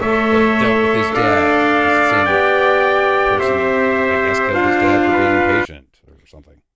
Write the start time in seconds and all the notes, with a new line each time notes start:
0.00 A3 A4 C#5 E5
1.14 D4 D5 F5
2.25 B3 G4 G5
3.38 C4 C5 E5
4.52 D4 F4 F5
5.12 B4